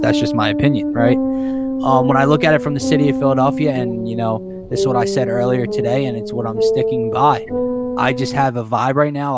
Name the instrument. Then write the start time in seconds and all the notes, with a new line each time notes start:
tuba
0.00 D4
0.96 C4
1.87 B3
2.81 C4
3.74 F#3
4.73 G3
5.65 G#3
6.54 A3
7.50 B3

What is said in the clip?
That's just my opinion, right? Um, when I look at it from the city of Philadelphia, and you know this is what I said earlier today, and it's what I'm sticking by. I just have a vibe right now.